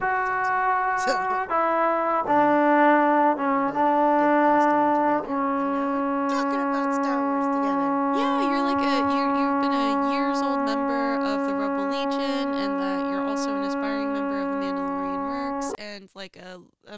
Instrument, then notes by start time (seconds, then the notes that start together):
trombone
0.00 F#4
1.49 E4
2.27 D4
3.36 C#4
3.73 D4
5.24 C#4